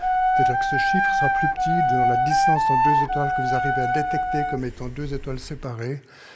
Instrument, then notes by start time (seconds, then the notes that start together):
flute
0.00 F#5
0.51 G5
1.54 F#5
2.29 G5
2.55 A5
3.06 F#5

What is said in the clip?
C'est-à-dire que ce chiffre sera plus petit dans la distance entre deux étoiles que vous arrivez à détecter comme étant deux étoiles séparées.